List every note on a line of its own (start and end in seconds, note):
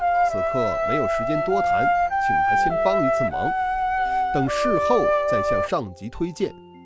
0.00 0.29 F5
0.29 1.48 E5
1.48 2.08 F5
2.09 2.69 G5
2.69 3.29 E5
3.30 4.46 F#5
4.46 5.66 D5